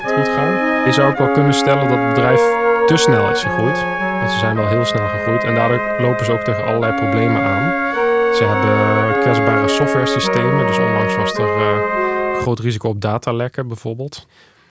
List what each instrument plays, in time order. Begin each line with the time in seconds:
0.00 bassoon C4, saxophone G#4, trumpet D#5 G#5
0.58 saxophone D#4
1.14 bassoon C#4, saxophone G#4, trumpet C#5 F5
2.26 bassoon A#3, saxophone A#4
2.87 trumpet F#5
3.41 bassoon F3, saxophone G#4, trumpet G#5
3.98 bassoon F#3
4.55 bassoon G#3, trumpet C5 D#5
6.81 bassoon C#4, trumpet C#5 F5
7.91 bassoon A#3, saxophone A#4, trumpet F#5
8.50 bassoon C4
9.08 bassoon C#4, saxophone G#4, trumpet F5
9.66 trumpet D#5
10.22 bassoon F#3, saxophone A#4
11.33 bassoon G#3, saxophone G#4, trumpet C5
11.91 saxophone F#4